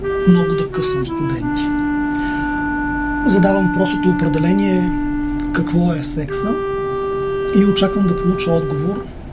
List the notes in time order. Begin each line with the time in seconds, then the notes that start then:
0.00 G4
0.69 F#4
1.05 E4
1.38 D4
6.27 G4